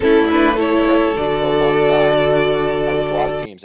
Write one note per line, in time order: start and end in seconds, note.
0.00 1.16 A3
0.00 0.26 C#4
0.00 0.55 E4
0.00 0.28 A4
0.30 0.56 D4
0.30 0.59 B4
0.55 1.14 E4
0.55 3.43 A4
0.55 1.17 C#5
1.16 3.45 D3
1.16 3.45 F#4
1.16 3.45 D5